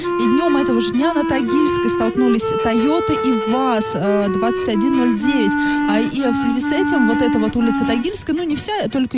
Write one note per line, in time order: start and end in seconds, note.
0.00 0.94 F4
0.98 1.44 E4
1.44 2.13 F4
2.13 2.37 G4
2.39 4.01 A4
4.01 4.23 G4
4.23 4.69 F#4
4.69 5.16 E4
5.19 6.12 D4
6.13 6.59 C#4
6.59 7.52 D4
7.55 8.02 C#4